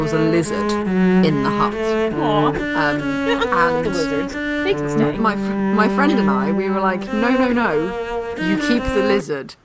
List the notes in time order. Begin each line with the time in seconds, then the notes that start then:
0.00 A3
0.44 G#3
0.86 F#3
1.29 G#3
1.72 A3
2.11 D3
2.58 D4
2.99 C#4
3.41 B3
3.85 C#4
4.32 D4
4.71 D3
5.14 G3
7.07 C4
7.51 A#3
8.37 D#4
8.58 D4
8.77 C4